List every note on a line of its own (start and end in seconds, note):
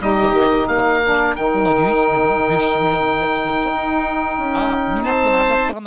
0.00 0.32 G3
0.00 1.01 D#4
0.00 0.68 G4
0.00 0.67 D#5
0.32 0.66 D#3
0.67 1.35 A#3
0.67 5.04 A#4
0.67 1.35 F5
1.03 1.36 D4
1.35 3.73 D#3
1.35 5.73 D#4
1.35 5.03 G5
3.73 4.38 D#4
4.38 5.05 C#4
5.03 5.73 C4
5.03 5.72 C5
5.03 5.71 A5